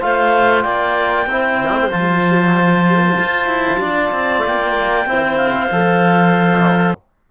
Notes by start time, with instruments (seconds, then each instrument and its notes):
0.00 cello A3, trombone F4, clarinet C5 F5
0.62 cello A#3, clarinet D5 G5
1.26 cello C4, trombone E4, clarinet C5
1.91 cello F3, trombone F4, clarinet A5
3.18 cello F4
3.46 cello E4
3.79 cello D4, clarinet D5
4.11 cello C4
4.44 cello A#3, clarinet G5
5.05 cello C4, trombone E4, clarinet C5
5.36 clarinet F5
5.71 cello F3, trombone A4